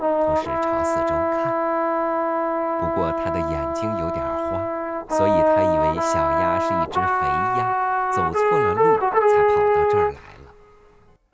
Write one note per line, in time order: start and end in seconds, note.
0.00 0.44 D#4
0.44 5.06 E4
5.09 5.95 D#4
5.95 6.88 E4
6.94 8.32 F#4
8.33 8.76 G#4
8.76 8.99 A4
9.00 9.12 F#4
9.13 9.21 A4
9.21 10.13 G#4